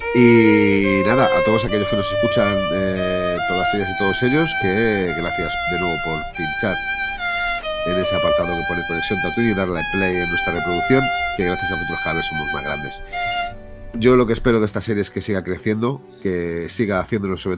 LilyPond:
\new Staff \with { instrumentName = "violin" } { \time 4/4 \tempo 4 = 142 ais'2 c''2 | d''2. dis''4 | f''4 g''2. | f''2. g''4~ |
g''4 f''4 dis''4 d''4 | g''2. gis''4 | g''4 f''2 g''4~ | g''2. f''4 | }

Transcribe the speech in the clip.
Y nada, a todos aquellos que nos escuchan, eh, todas ellas y todos ellos, que gracias de nuevo por pinchar en ese apartado que pone conexión Tatooine y darle play en nuestra reproducción, que gracias a vosotros cada vez somos más grandes yo lo que espero de esta serie es que siga creciendo, que siga haciéndolo, sobre